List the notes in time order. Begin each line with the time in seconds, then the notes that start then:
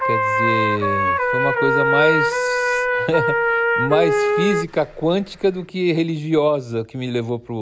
0.00 C5
0.80 C#5
1.18 B4
1.55 A#4
2.31 B4
3.12 A#4
3.90 G#4